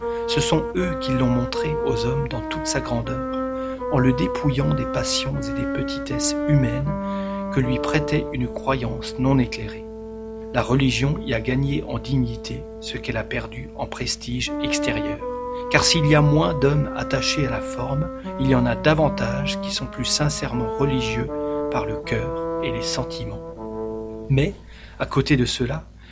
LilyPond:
\new Staff \with { instrumentName = "bassoon" } { \time 4/4 \tempo 4 = 79 ais4 c'4 ais4 dis'4 | c'4 b4 c'4 cis'4 | d'4 g4 d4 a4~ | a1~ |
a2. d'4 | b2 c'2 | fis4 g4 gis4 a4 | d4 e2 a,4 | }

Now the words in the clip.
Ce sont eux qui l'ont montré aux hommes dans toute sa grandeur en le dépouillant des passions et des petitesses humaines que lui prêtait une croyance non éclairée. La religion y a gagné en dignité ce qu'elle a perdu en prestige extérieur. Car s'il y a moins d'hommes attachés à la forme, il y en a davantage qui sont plus sincèrement religieux par le cœur et les sentiments. Mais, à côté de cela,